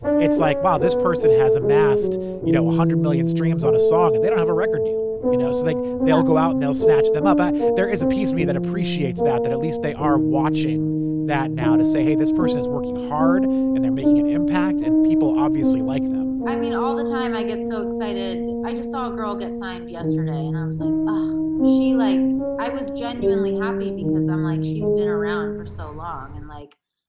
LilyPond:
\new Staff \with { instrumentName = "tuba" } { \time 4/4 \tempo 4 = 75 d'8 cis'8 b8 a8 gis8 fis8 e4~ | e8 a2 b4 c'8~ | c'8 a8 d'8 ais8 c'8 f4 ais8~ | ais8 dis2 dis'4 b8~ |
b8 c'4 d'4 dis'4 c'8~ | c'8 ais2.~ ais8~ | ais4 dis4 dis'4 c'4 | cis'4 g4 dis4 gis4 | }